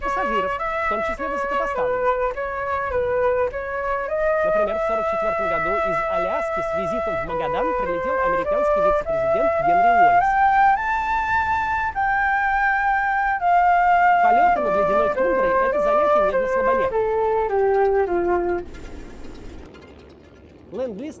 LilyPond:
\new Staff \with { instrumentName = "flute" } { \time 4/4 \tempo 4 = 103 cis''4 e''4 cis''4 b'4 | cis''4 b'4 cis''4 dis''4 | e''1~ | e''8 b'4 c''4 d''4 e''8~ |
e''8 f''4 g''4 a''4.~ | a''8 g''2~ g''8 f''4~ | f''4 d''4 c''4 d''4 | c''4 a'4 g'4 f'4 | }